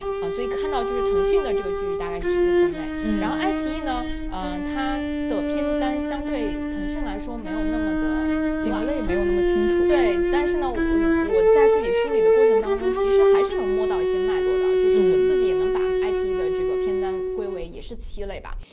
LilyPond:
\new Staff \with { instrumentName = "viola" } { \time 4/4 \tempo 4 = 109 g'1 | f'4 dis'2. | d'1~ | d'4. dis'2~ dis'8~ |
dis'8 f'2. e'8~ | e'8 a'4 ais'8 a'4 g'16 fis'16 g'8~ | g'8 fis'2.~ fis'8~ | fis'1 | }